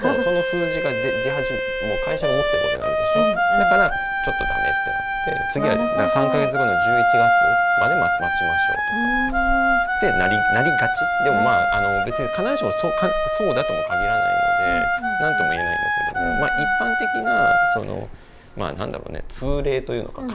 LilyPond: \new Staff \with { instrumentName = "clarinet" } { \time 4/4 \tempo 4 = 108 c''1 | d''4 dis''4 f''4 g''4~ | g''2 dis''4.~ dis''16 f''16~ | f''2~ f''8. g''4 gis''16~ |
gis''8. f''4 fis''2 f''16~ | f''4.~ f''16 dis''2~ dis''16~ | dis''4 f''2 fis''4 | gis''4 fis''2 f''4 | }